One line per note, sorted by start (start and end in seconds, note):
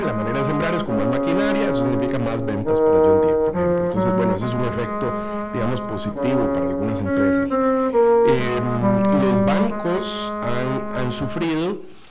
0.00 0.85 G#3
0.85 2.62 C#3
2.64 3.52 D#3
3.53 3.94 F3
3.94 4.38 F#3
4.40 6.14 G#3
6.14 7.02 C#3
7.03 7.47 C#4
7.49 7.92 C4
7.92 8.36 A#3
8.37 8.80 G#3
8.80 9.68 G3
9.68 11.45 G#3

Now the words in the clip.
La manera de sembrar es con más maquinaria, eso significa más ventas para John Deere, por ejemplo. Entonces, bueno, ese es un efecto, digamos, positivo para algunas empresas. Em, los bancos han, sufrido.